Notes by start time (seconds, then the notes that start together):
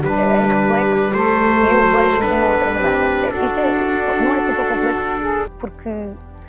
0.00 G3 D4 B4
1.13 A3 A4 C5
1.66 F#3
2.21 B3 D4 B4
2.76 C4 G4
3.29 D4 F#4 A4
5.20 G#4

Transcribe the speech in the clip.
em reflexo e eu vejo-me de uma outra maneira. É, Isto é, não é assim tão complexo, porque,